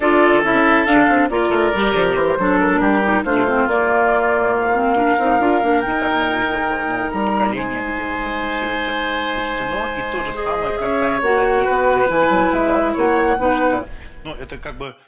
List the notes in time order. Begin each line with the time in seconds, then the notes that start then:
0.00 D4 F4 A4 D5
0.43 C#4 E4 E5
0.86 D4 F5
1.08 C4
1.29 A#3 F4 A#4 D5
1.49 A3
1.74 G3 G4
1.94 F3
2.15 E3 C5
2.39 F#3 D4 A4
2.59 A#4
2.80 G3 G4
3.02 D#4
3.24 A3 D4 F4 C5
3.47 C4
3.66 A#3 D5
4.54 F5
4.74 C4
4.95 D4 A#4
5.18 C4 D#4
5.39 D4 F4
5.61 A#3 D4
5.80 D#4 G5
7.10 G3 A#5
7.55 G#3 C5 G#5
10.34 G#4 D#5
10.77 C#4 C#5 E5
11.21 A#3 F#4 F#5
11.64 B3 B4
12.08 E3 E4 G#5
12.29 F#3
12.52 G#3 E5
12.93 A#3 C#5 F#5
13.37 B3 D#4 B4